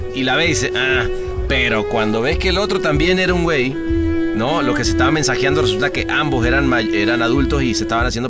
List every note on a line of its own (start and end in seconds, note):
0.00 1.48 F#4
1.48 2.22 G#4
2.23 3.71 F#4
3.72 4.46 E4
4.48 4.83 D4
4.83 5.19 E4
5.19 5.92 F#4
5.92 8.13 E4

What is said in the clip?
Y la ves ah, pero cuando ves que el otro también era un güey, ¿no? Lo que se estaba mensajeando resulta que ambos eran, eran adultos y se estaban haciendo